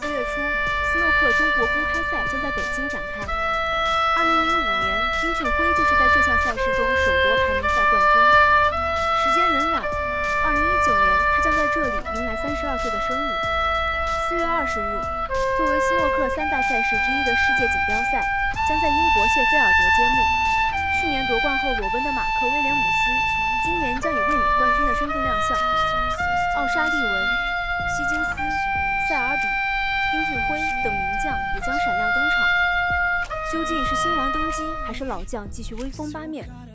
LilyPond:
\new Staff \with { instrumentName = "oboe" } { \time 4/4 \tempo 4 = 55 d''2. e''4~ | e''4 d''4 c''4 d''4 | e''4 d''2 e''4~ | e''2 c''4 g''4~ |
g''4 a''2 g''4 | a''2 d''4 dis''4 | f''2 g''2~ | g''4 f''4. dis''4. | }